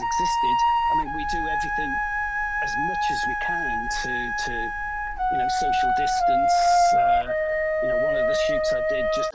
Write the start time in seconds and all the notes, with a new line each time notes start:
0.00 A#5
1.04 G#5
5.17 F#5
6.20 F5
7.24 D#5